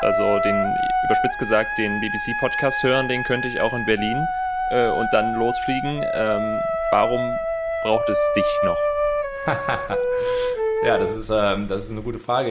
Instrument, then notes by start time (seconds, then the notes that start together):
flute
0.00 E5
0.64 F#5
1.28 G#5
3.95 F#5
5.94 E5
7.91 D5
9.22 C#5
9.89 B4
10.54 A4